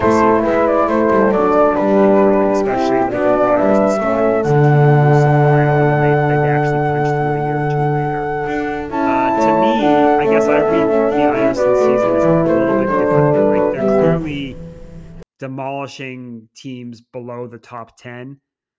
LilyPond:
<<
  \new Staff \with { instrumentName = "flute" } { \time 4/4 \tempo 4 = 135 c''4 e''8 d''8 c''4 d''4 | b'2 g'4 d''4 | e''2 fis''2~ | fis''1~ |
fis''1 | a''2 fis''4 e''4~ | e''4 fis''8 e''8 d''2 | c''2 b'4 e''4 | }
  \new Staff \with { instrumentName = "horn" } { \time 4/4 a'4 b'4 a'2 | g'2. fis'4 | b'4 a'2.~ | a'1~ |
a'1~ | a'4 cis''4 a'2~ | a'2 b'2~ | b'8 a'16 g'16 a'2 g'4 | }
  \new Staff \with { instrumentName = "horn" } { \time 4/4 e'2. d'4~ | d'2 e'4 d'4~ | d'4 cis'4 d'2~ | d'1~ |
d'1 | e'2 d'4 cis'8 d'8 | e'8 cis'8 d'8 e'8 fis'4 e'4~ | e'4 d'2 b4 | }
  \new Staff \with { instrumentName = "double bass" } { \time 4/4 a4 gis4 a8 g8 fis4 | g2 c'4 b4 | g4 a4 d2~ | d1~ |
d2. d'4 | cis'4 a4 d'4 a8 b8 | cis'8 a8 d'8 cis'8 b8 a8 gis8 e8 | a8 g8 fis8 d8 g8 fis8 g8 e8 | }
>>